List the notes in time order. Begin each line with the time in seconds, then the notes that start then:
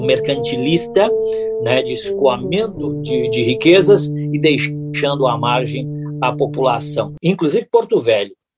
0.00 A3
0.33 A#3
1.03 A3
2.03 G3
2.41 F#3
2.76 D3
3.06 A3
3.73 D3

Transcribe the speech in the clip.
mercantilista, né, de escoamento de, de riquezas e deixando à margem a população, inclusive Porto Velho.